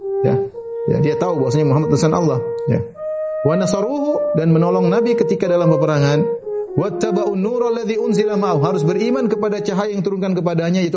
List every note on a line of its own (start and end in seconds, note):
0.00 0.49 G4
0.53 2.95 A#4
2.95 3.93 D#5
3.95 4.45 D5
4.48 5.42 A#4
5.42 5.91 C5
5.92 6.41 A#4
6.42 6.67 G#4
6.68 6.89 F#4
6.89 7.38 F4
7.42 7.90 A#4
7.90 9.87 G#4